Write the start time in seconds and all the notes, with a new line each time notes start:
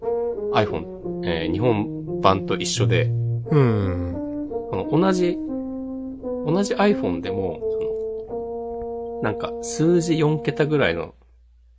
0.02 A#3
0.35 G#3
0.67 F#3
1.03 F3
1.37 D#3
2.07 F3
2.75 A#2
3.45 A#3
3.81 C4
4.13 D4
4.50 A#3
4.82 D#4
5.47 C4
6.22 B3
6.88 C4
7.25 A#3
7.59 A3
8.29 A#3